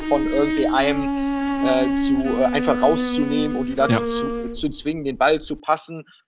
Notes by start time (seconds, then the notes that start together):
0.00 D#4
0.76 C#4
2.24 B3
3.79 A#3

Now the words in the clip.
von irgendwie einem äh, zu äh, einfach rauszunehmen und die dazu ja. zu, zu zwingen, den Ball zu passen.